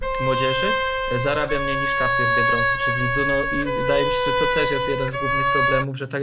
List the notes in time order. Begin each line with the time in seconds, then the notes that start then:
0.01 C5
1.48 C#5
3.65 B4
5.12 C#5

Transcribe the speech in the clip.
młodzieży, zarabia mniej niż kasjer w Biedronce czy w Lidlu. No i wydaje mi się, że to też jest jeden z głównych problemów, że tak